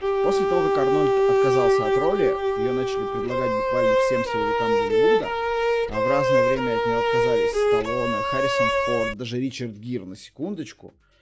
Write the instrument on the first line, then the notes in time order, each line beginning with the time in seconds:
violin
0.00 G4
3.29 C5
4.26 A#4
4.90 A4
5.23 A#4
5.93 C5
6.56 A#4
7.53 G#4
7.84 C#5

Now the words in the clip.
после того, как Арнольд отказался от роли, ее начали предлагать буквально всем силовикам Голливуда, а в разное время от нее отказались Сталлоне, Харрисон Форд, даже Ричард Гир на секундочку.